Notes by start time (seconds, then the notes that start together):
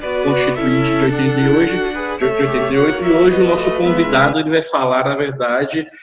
0.00 B3 F#4 B4 D5
0.54 C#4 E4 A4 E5
1.09 D4 F#5
1.40 E4
1.66 F#4
1.94 G#4 B4
2.19 A3 A4 C#5 E5
2.46 G4
2.73 A#3 F#4 F#5
3.03 E5
3.28 B3 B4 D#5
3.55 A3
3.83 G#3 B3 E5
4.06 C#4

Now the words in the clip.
Constituinte de 88, de 88 e hoje o nosso convidado ele vai falar, na verdade,